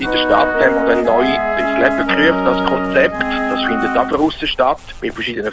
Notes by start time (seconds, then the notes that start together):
0.00 B3 D#4 F#4 D#5
0.52 A#3 C#4
1.02 G#3 B3 G#4 E5
1.57 C#4
2.05 F#3 A#4 D#5
3.10 G#3 C4 G#4
3.61 F#4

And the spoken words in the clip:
in der Stadt haben wir dann neu ins Leben gerufen, das Konzept. Das findet auch draussen statt, mit verschiedenen